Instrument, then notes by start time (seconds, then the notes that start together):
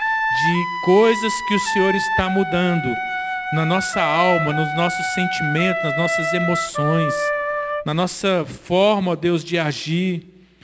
trumpet
0.00 A5
0.54 B5
1.65 A5
2.25 F#5
3.92 E5
4.49 F#5
5.57 E5
6.74 D5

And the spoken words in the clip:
de coisas que o Senhor está mudando na nossa alma, nos nossos sentimentos, nas nossas emoções, na nossa forma, ó Deus, de agir,